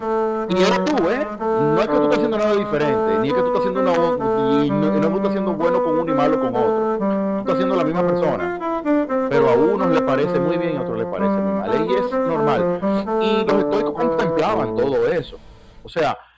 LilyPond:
\new Staff \with { instrumentName = "bassoon" } { \time 4/4 \tempo 4 = 129 a4 fis4 gis4 a4 | d4 gis4 a4 b4 | c'8 b8 a4 g2 | b4 c'4 a4 g4 |
c'4 f4 f'8 e'8 d'8 c'8 | ais4 c'4 f2 | g4 a8 b8 c'8 a8 f8 g8 | a4 d4 e4 a,4 | }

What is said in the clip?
Y eres tú, ¿eh? No es que tú estás haciendo nada diferente, ni es que tú estás haciendo una. Y no, tú estás haciendo bueno con uno y malo con otro. Tú estás haciendo la misma persona, pero a unos le parece muy bien y a otros le parece muy mal. Y es normal. Y los estoicos contemplaban todo eso. O sea,